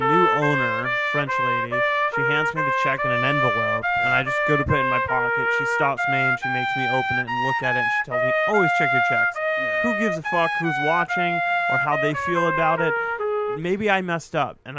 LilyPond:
\new Staff \with { instrumentName = "trumpet" } { \time 4/4 \tempo 4 = 141 a'4 c''4 d''4 c''4 | d''4 ais'4 c''4 d''4~ | d''4 f''4 d''4 c''4 | ais'2 f''4 g''4~ |
g''4 ais''4 gis''4 dis''4 | f''2 dis''2 | gis''4 fis''4 f''2 | dis''8 cis''8 c''4 ais'4 gis'4 | }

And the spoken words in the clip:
new owner, French lady. She hands me the check in an envelope, and I just go to put it in my pocket. She stops me and she makes me open it and look at it, and she tells me, "Always check your checks. yeah. Who gives a fuck who's watching or how they feel about it? Maybe I messed up and